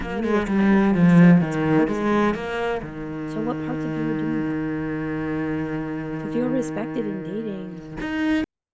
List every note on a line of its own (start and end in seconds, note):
0.01 0.23 A#3
0.23 0.46 G#3
0.47 0.94 G3
0.94 1.40 F3
1.40 1.87 D#3
1.87 2.34 G#3
2.34 2.81 A#3
2.82 7.97 D#3
8.00 8.44 D#4